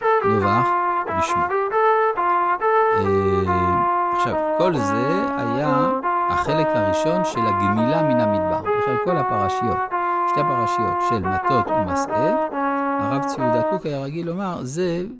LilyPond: \new Staff \with { instrumentName = "trombone" } { \time 4/4 \tempo 4 = 139 a'8 g'8 f'4. e'8 f'8 g'8 | a'4 f'4 a'4 g'4 | f'2 dis'4 cis'4~ | cis'4 c'4 f'4 dis'4~ |
dis'4 f'4 dis'2 | gis'4 fis'2 f'4~ | f'2 fis'8 f'8 dis'8 cis'8 | dis'4 cis'2 dis'4 | }